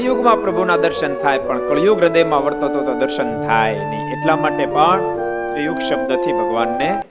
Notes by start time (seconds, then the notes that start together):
0.00 G#3 B3 E4 B4
0.47 A3 C#5
0.71 C#4 A4
0.92 A#3 F#4 C#5
1.18 G4
1.41 B3 F#4 D5
1.64 B4
1.86 C#4 E4 A4 E5
2.35 D4 F#5
3.30 D3
3.74 A5
4.21 D4 F4 D5
4.70 G3 A#5
4.89 A3 A5
5.16 A#3 G5
5.63 C4 E4 C5
6.08 F4 A5
6.55 B3 D5 G5
6.78 C#4 E4 E5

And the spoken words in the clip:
યુગમાં પ્રભુના દર્શન થાય પણ કળયુગ હૃદયમાં વર્તતો તો દર્શન થાય નહીં એટલા માટે પણ ત્રિયુગ શબ્દથી ભગવાનને